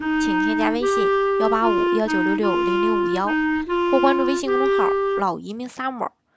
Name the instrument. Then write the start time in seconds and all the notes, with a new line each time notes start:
clarinet
0.00 D#4
0.79 G4
1.61 F4
2.04 D#4
2.40 F4
3.24 D#4
3.66 F4
4.44 G4